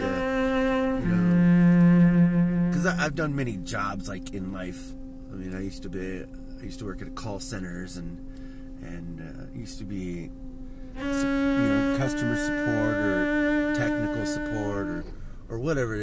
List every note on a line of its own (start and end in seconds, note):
0.00 1.00 C4
1.03 3.03 F3
3.03 11.01 C4
11.01 12.00 C#4
12.00 15.00 D4